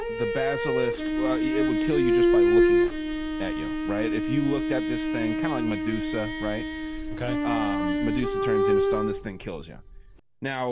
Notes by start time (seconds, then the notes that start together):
0.00 A#4
0.97 D#4
1.92 F4
2.89 D#4
7.25 D4
8.22 G4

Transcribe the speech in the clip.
the basilisk, uh, it would kill you just by looking at, at you, right? If you looked at this thing, kind of like Medusa, right? Okay. um, Medusa turns into stone. This thing kills you. Now,